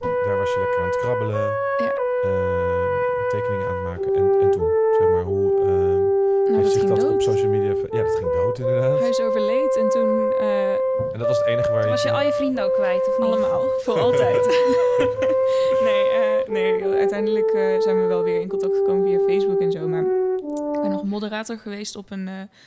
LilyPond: \new Staff \with { instrumentName = "horn" } { \time 4/4 \tempo 4 = 91 b'2 cis''4 b'4~ | b'2 g'4 a'4 | g'1 | a'8 b'8 c''2.~ |
c''4 d''2 c''4~ | c''4 b'2 c''4~ | c''4 a'8 g'8 a'2 | g'2 fis'4 d'4 | }